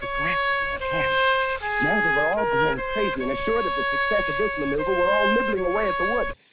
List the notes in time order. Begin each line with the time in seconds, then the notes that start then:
0.00 C#5
0.80 C5
1.60 G#4
2.36 A#4
2.77 C5
3.19 C#5
4.77 C5
5.56 C#5